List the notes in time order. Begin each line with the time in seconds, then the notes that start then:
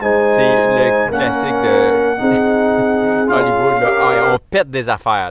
0.00 G#3 D#4 C5 G#5
1.09 A#3 C#4 A#4 F#5
2.17 C4 D#4 G#4
3.26 C#4 F4 F5
3.82 G4 A#4